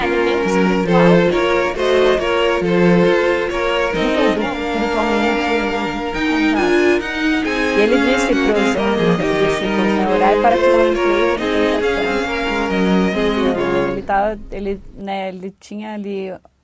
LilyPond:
<<
  \new Staff \with { instrumentName = "violin" } { \time 4/4 \tempo 4 = 137 ais'2 c''4 cis''4 | dis''4 cis''4 c''2 | cis''4 dis''4 f''2~ | f''2 g''4 gis''4 |
fis''4 gis''4 f''4 fis''8 f''8 | dis''2. c''4~ | c''4 cis''4 dis''4 f''4~ | f''4 dis''2 cis''4 | }
  \new Staff \with { instrumentName = "violin" } { \time 4/4 f'4 ais'4 a'4 ais'4 | c''4 ais'4 a'2 | ais'4. a'8 ais'2~ | ais'1~ |
ais'4 gis'2 fis'8 gis'8 | ais'8 gis'8 g'4 ais'4 gis'4 | c''4 ais'4 gis'2 | ais'2 gis'8 fis'8 f'4 | }
  \new Staff \with { instrumentName = "viola" } { \time 4/4 cis'2 f'2 | fis'4 f'2.~ | f'4 dis'4 d'2~ | d'2 dis'4 f'4 |
dis'2 cis'4. c'8 | ais4 dis'2. | f'2 dis'4 cis'4~ | cis'2 c'4 gis4 | }
  \new Staff \with { instrumentName = "cello" } { \time 4/4 ais4 fis4 f4 ais4 | a4 ais4 f4 f'4 | ais4 c'4 ais2~ | ais2 dis'4 d'4 |
dis'4 c'4 cis'8 c'8 ais8 gis8 | g8 f8 dis4 g4 gis4 | a4 ais4 c'4 cis'8 c'8 | ais8 gis8 fis4 gis4 cis4 | }
>>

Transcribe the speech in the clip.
Alimento espiritual e, e nos cura. Ele não é. De tudo, Uou. espiritualmente, né? Enfim. Exato. E ele disse para os discípulos, né, orai para que não entreis em tentação. Então, ele tá, ele, né, ele tinha ali,